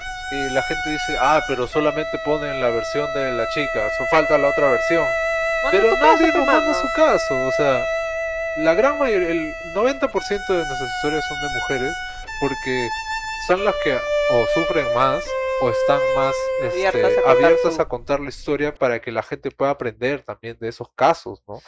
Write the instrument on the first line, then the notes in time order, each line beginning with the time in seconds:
violin
0.00 F#5
1.71 E5
10.15 F#5
12.27 A5
13.56 D5
15.26 C5
16.92 B4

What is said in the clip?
Y la gente dice, ah, pero solamente ponen la versión de la chica, so- falta la otra versión. Manda Pero caso, nadie nos manda su caso, o sea, la gran mayoría, el 90% de nuestras historias son de mujeres porque son las que o sufren más o están más Abiertas este, a contar abiertas a contar la historia para que la gente pueda aprender también de esos casos, ¿no?